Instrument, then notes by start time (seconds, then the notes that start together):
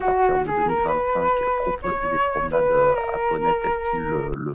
flute
0.00 F#4
0.46 G#4
0.68 A#4
0.87 B4
1.82 C#5
2.51 B4
2.95 A#4